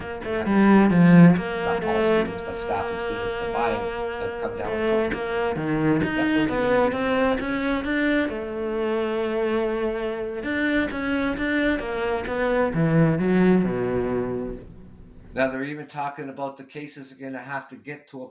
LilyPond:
\new Staff \with { instrumentName = "cello" } { \time 4/4 \tempo 4 = 132 ais8 a8 g4 f4 ais4 | a4 ais2.~ | ais2~ ais16 a4 ais8.~ | ais16 dis4 dis'4 b4 c'8.~ |
c'16 cis'4 d'4 a4.~ a16~ | a2. d'4 | cis'4 d'4 ais4 b4 | e4 fis4 b,2 | }